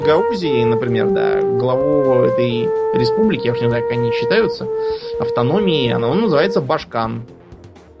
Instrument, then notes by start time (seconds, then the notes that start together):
horn
0.00 A#4
0.42 A4
0.83 G4
1.67 C5
2.49 A4
3.33 A#4
4.58 A4
5.00 A#4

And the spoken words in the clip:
Гагаузии, например, да, главу этой республики, я уж не знаю, как они считаются, автономии, она, он называется Башкан.